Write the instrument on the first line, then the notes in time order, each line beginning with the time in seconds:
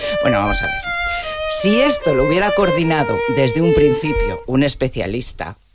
violin
0.00 D5
0.43 G5
0.82 F5
1.23 D#5
1.60 D5
2.01 C5
2.43 D5
2.60 C5
2.82 A#4
3.61 A4
4.03 A#4